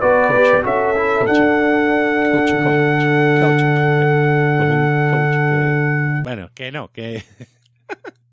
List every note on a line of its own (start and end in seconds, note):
0.00 0.64 B3
0.00 0.32 F#4
0.00 0.62 B4
0.00 0.62 D5
0.35 0.63 G4
0.63 1.27 C#4
0.63 0.94 F#4
0.63 6.25 A4
0.63 1.26 E5
0.95 1.26 E4
1.26 6.25 D4
1.26 2.51 D4
1.26 6.25 F#5
2.51 6.25 D3